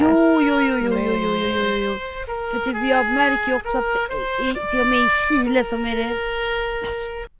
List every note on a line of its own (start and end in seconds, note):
0.00 0.90 A#4
0.90 2.26 C5
2.27 2.72 A#4
2.72 3.63 G#4
3.64 4.09 A#4
4.09 4.54 C5
4.54 5.45 D5
5.45 7.27 A#4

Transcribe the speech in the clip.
Jo, jo, jo, jo, Nej, jo, jo, jo, jo, jo. För typ jag märker ju också att i, till och med i Chile som är det alltså,